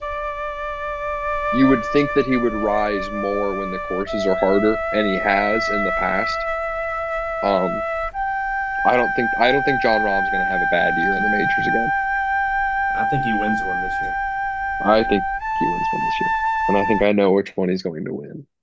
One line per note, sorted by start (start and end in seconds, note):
0.00 4.05 D5
4.05 8.11 E5
8.13 15.39 G5
15.39 17.01 A5